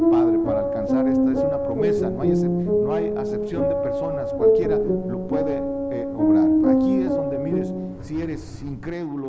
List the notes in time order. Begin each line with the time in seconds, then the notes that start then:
0.00 E4
0.44 C#4
0.88 C4
1.34 C#4
1.76 G#3
1.98 F#3
2.22 F3
2.65 G#3
3.57 C#4
4.39 A3
4.62 G#3
4.86 F#3
5.30 C#4
6.18 D#4
6.63 C4
7.06 C#4
7.50 F#3